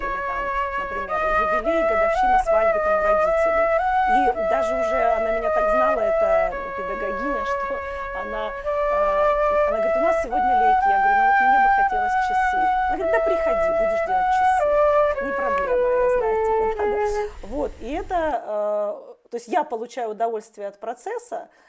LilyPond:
\new Staff \with { instrumentName = "flute" } { \time 4/4 \tempo 4 = 111 cis''2 dis''4 e''4 | fis''8 e''8 dis''4 e''4 fis''4 | e''2 dis''4 e''4 | cis''1 |
d''2 e''4 fis''4 | g''2 fis''2 | e''2 fis''4 d''4 | cis''4 b'4 a'4 gis'4 | }